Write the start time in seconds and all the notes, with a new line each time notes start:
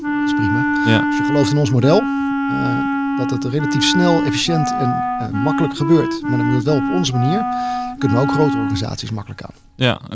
0.00 D4
1.77 C#4
3.54 D4
4.43 B3
5.29 C#4
5.76 E4
6.19 D4
6.62 C#4
7.09 B3
7.96 C#4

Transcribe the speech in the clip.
Dat is prima. Ja. Als je gelooft in ons model, uh, dat het relatief snel, efficiënt en uh, makkelijk gebeurt. Maar dan moet het wel op onze manier. Kunnen we ook grote organisaties makkelijk aan. Ja, oké.